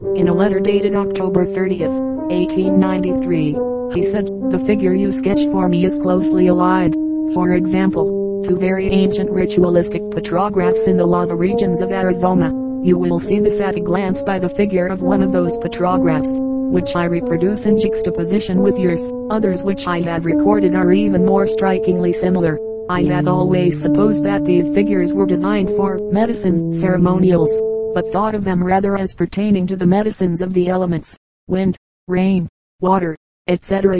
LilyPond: \new Staff \with { instrumentName = "tuba" } { \time 4/4 \tempo 4 = 68 g2 c'8 dis'8 d'8 c'8 | b8 g8 c'4 d'4 dis'4~ | dis'4 g4 gis2 | a4 ais4 c'4 gis4 |
cis'4 c'8 ais8 c'4 cis'8 b8 | a4 b4 cis'4 d'4 | a2 d4 d'4~ | d'4 gis4 e4 a4 | }